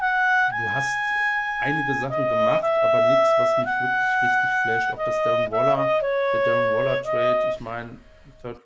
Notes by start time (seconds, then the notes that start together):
0.00 F#5
0.51 G#5
2.09 D#5
2.61 E5
3.65 F#5
4.96 D#5
5.51 E5
5.76 D#5
6.01 C#5
7.04 D#5